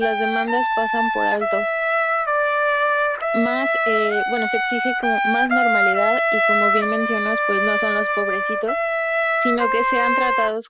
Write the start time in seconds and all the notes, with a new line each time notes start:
0.00 G5
0.47 A5
1.40 E5
2.26 D5
3.20 E5
4.10 F#5
5.02 G5
5.49 F5
5.94 E5
6.81 D5
8.67 E5
9.59 C5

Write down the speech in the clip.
las demandas pasan por alto. Más, eh, bueno, se exige como más normalidad y como bien mencionas, pues no son los pobrecitos, sino que sean tratados